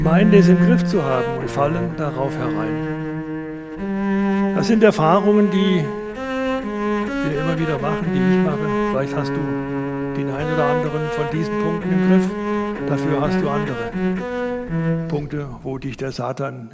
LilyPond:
\new Staff \with { instrumentName = "cello" } { \time 4/4 \tempo 4 = 127 f2 ais4 ais,4 | dis1 | g2 gis2~ | gis4 c'4 gis4 cis'8 c'8 |
ais8 gis8 fis4 gis4 cis4~ | cis2 b4 ais4 | gis4 fis4 gis4 cis4 | fis8 gis8 ais8 fis8 b4 e4 | }